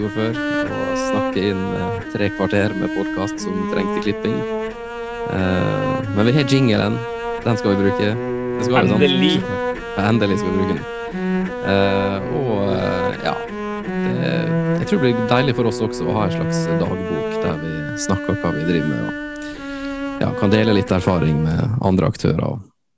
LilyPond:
\new Staff \with { instrumentName = "cello" } { \time 4/4 \tempo 4 = 89 dis'8 d'8 c'4 ais4 dis'4~ | dis'4 gis4 a4 ais4 | c'4 cis'4 ais4 b4 | b,4 fis4 b8 ais8 gis4 |
ais8 fis8 b4 b,4 b8 ais8 | gis8 fis8 e4 b4 b,4 | e4 a4 d'2~ | d'4 cis'4 b4 ais4 | }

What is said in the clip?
gjorde før. Å snakke inn eh, tre kvarter med podkast som trengte klipping. Eh, men vi har jingelen. Den skal vi bruke. Det skal endelig. Vi, sant? Endelig skal vi bruke den. og ja, det, jeg tror det blir deilig for oss også å ha en slags dagbok der vi snakker hva vi driver med, og ja, kan dele litt erfaring med andre aktører. Og,